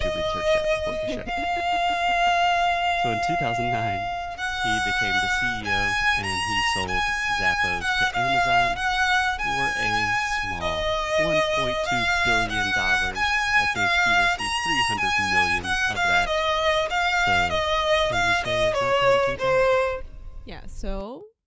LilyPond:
\new Staff \with { instrumentName = "violin" } { \time 4/4 \tempo 4 = 96 dis''2 f''2~ | f''2. fis''4~ | fis''4 gis''4 ais''4 gis''4~ | gis''8 fis''8 f''4 fis''4 gis''4~ |
gis''4 dis''2 f''4 | fis''4 gis''4 f''4 ais''4 | gis''4 fis''8 f''8 dis''4 f''4 | dis''4 f''8 dis''8 cis''4 c''4 | }